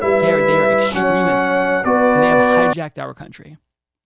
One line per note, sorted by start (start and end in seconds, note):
0.00 0.93 G3
0.00 0.91 E4
0.00 0.92 B4
0.00 0.92 E5
0.92 1.84 F#3
0.92 1.83 C#4
0.92 1.84 C#5
0.92 1.84 F#5
1.84 2.73 B3
1.84 2.73 F#4
1.84 2.73 B4
1.84 2.73 D5